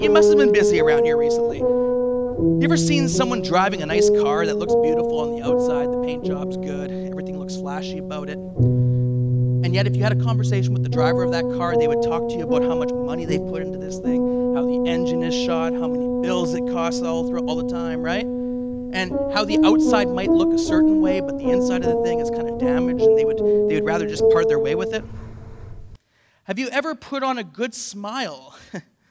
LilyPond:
\new Staff \with { instrumentName = "tuba" } { \time 4/4 \tempo 4 = 77 gis4 ais4 b4 e4 | fis4 gis4 ais4 b4 | fis2. b,4~ | b,2 b4 ais4 |
b4 fis4 b2~ | b1~ | b8 cis'8 dis'8 b8 e'8 dis'8 cis'8 b8 | ais4 b8 a8 gis4 a4 | }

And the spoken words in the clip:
You must have been busy around here recently. You ever seen someone driving a nice car that looks beautiful on the outside, the paint job's good, everything looks flashy about it? And yet, if you had a conversation with the driver of that car, they would talk to you about how much money they put into this thing, how the engine is shot, how many bills it costs all, through, all the time, right? And how the outside might look a certain way, but the inside of the thing is kind of damaged, and they would, they would rather just part their way with it. Have you ever put on a good smile